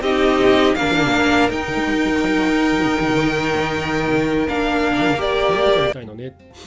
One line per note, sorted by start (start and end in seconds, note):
0.00 0.74 C4
0.00 0.78 D#4
0.00 0.76 G4
0.00 0.75 D#5
0.75 1.49 A#3
0.75 1.50 D4
0.75 5.93 A#4
0.75 1.49 F5
1.49 2.98 D#4
1.49 4.47 D#4
1.49 4.47 G5
2.99 4.48 D#3
4.48 5.93 A#3
4.48 5.17 D4
4.48 5.21 F5
5.17 5.91 G4
5.17 5.93 D5